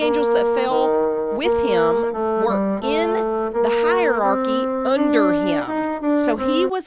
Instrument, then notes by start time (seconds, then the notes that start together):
bassoon
0.00 A#3
0.68 D#3
1.43 A#3
2.12 A3
2.47 G3
2.80 A3
3.52 A#3
4.22 C4
4.95 D4
5.67 D#4
6.01 D4
6.37 C4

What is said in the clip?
angels that fell with him were in the hierarchy under him. So he was